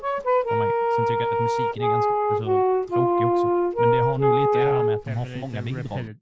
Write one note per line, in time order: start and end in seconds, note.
0.00 0.22 C#5
0.23 0.43 B4
0.43 1.75 A#4
1.75 2.41 G#4
2.41 2.85 F#4
2.86 3.73 F4
3.73 4.17 A#4
4.17 5.04 G#4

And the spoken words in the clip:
för mig. Sen tycker jag att musiken är ganska så tråkig också. Men det har nog lite att göra med att de har för många bidrag.